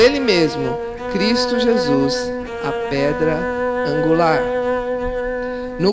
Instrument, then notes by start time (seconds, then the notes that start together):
cello
0.01 A#3
0.98 B3
2.45 A#3
2.95 B3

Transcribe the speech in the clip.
Ele mesmo, Cristo Jesus, a pedra angular, no